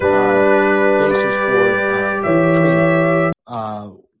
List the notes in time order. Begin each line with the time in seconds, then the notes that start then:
0.00 G3 D4 B4
1.10 G4 D5
2.22 E3 C#5 E5